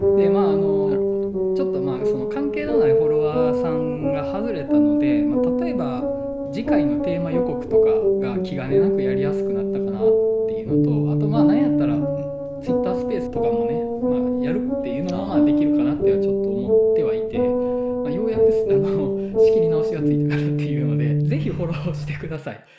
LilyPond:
\new Staff \with { instrumentName = "tuba" } { \time 4/4 \tempo 4 = 90 g2 fis4 gis4 | a4 b4 cis'4 d'4 | b4 cis'4 d'8 cis'8 b8 a8 | g8 fis8 g2 a4 |
d4 d'4 cis'4 b4 | ais4 b4 cis'4 d'4 | g4 a4 b4. a8 | g4 a4 d2 | }